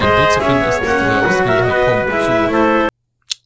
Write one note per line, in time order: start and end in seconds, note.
0.00 0.40 G#3
0.00 0.82 G#4
0.00 0.41 C5
0.00 0.39 D#5
0.39 0.61 C#4
0.39 1.24 C#5
0.39 0.80 E5
0.61 0.81 B3
0.83 1.01 A#3
0.83 1.23 C#4
0.83 1.46 F#5
1.01 1.22 G#3
1.23 1.68 F#3
1.23 2.07 F#4
1.23 1.45 B4
1.46 1.68 A#4
1.46 1.63 E5
1.63 2.08 B3
1.63 2.51 B4
1.63 2.04 D#5
2.08 2.48 G#3
2.08 2.89 E4
2.08 2.51 E5
2.48 2.89 A3
2.48 2.89 A4
2.48 2.89 C5